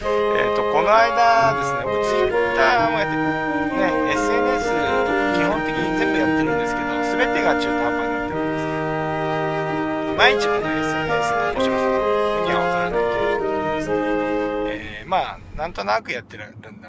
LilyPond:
<<
  \new Staff \with { instrumentName = "clarinet" } { \time 4/4 \tempo 4 = 130 dis''2 f''2 | dis''4 cis''4 g''2~ | g''4 f''2. | g''2 f''2~ |
f''2 dis''2~ | dis''2~ dis''8 f''8 g''4 | f''4 dis''2 f''4 | d''4 dis''4 c''2 | }
  \new Staff \with { instrumentName = "saxophone" } { \time 4/4 c''2 cis''2 | c''4 ais'2. | c''2 ais'2~ | ais'1~ |
ais'1~ | ais'2 c''8 d''8 dis''4 | d''4 c''2. | ais'2 gis'2 | }
  \new Staff \with { instrumentName = "cello" } { \time 4/4 gis'1~ | gis'8 fis'8 f'4 dis'2~ | dis'2 d'8 c'8 d'4 | dis'2 d'2~ |
d'2 g'2~ | g'2 gis'4 ais'4~ | ais'8 gis'8 g'4 gis'2 | f'4 dis'2. | }
  \new Staff \with { instrumentName = "tuba" } { \time 4/4 gis2 cis'4 cis4 | gis4 ais4 dis4 dis'8 d'8 | c'8 ais8 gis4 ais8 gis8 g8 f8 | dis8 f8 g8 dis8 ais2~ |
ais2 dis2~ | dis4 dis'4 gis4 dis4 | ais4 c'4 gis4 f4 | ais8 gis8 g8 dis8 gis2 | }
>>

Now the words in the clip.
えっ、と、この間ですね、僕ツイッターもやって、ね、SNS 僕基本的に全部やってるんですけど、すべてが中途半端になっておりますけれども、いまいちこの SNS の面白さが僕にはわからないということでですね、えー、まあ、なんとなくやってるん